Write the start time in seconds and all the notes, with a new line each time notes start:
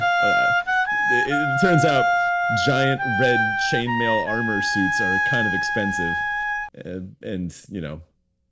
0.00 F5
0.65 F#5
0.85 G#5
1.29 F5
2.97 G5
3.86 A#5
4.25 G#5